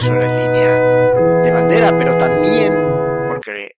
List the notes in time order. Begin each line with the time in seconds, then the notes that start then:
0.00 B2 B3 D#4 B4
1.11 E4 G#4
1.17 E3
2.31 D#3
2.86 C#3